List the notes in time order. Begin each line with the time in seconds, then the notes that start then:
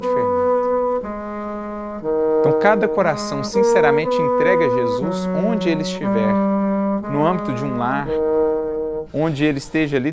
0.00 B3
1.02 G#3
2.01 D#3
2.99 G#3
3.52 A#3
4.02 B3
5.00 F#3
6.01 G3
7.00 G#3
8.05 D#3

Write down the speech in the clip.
de fermento. Então, cada coração sinceramente entrega a Jesus onde ele estiver, no âmbito de um lar, onde ele esteja ali,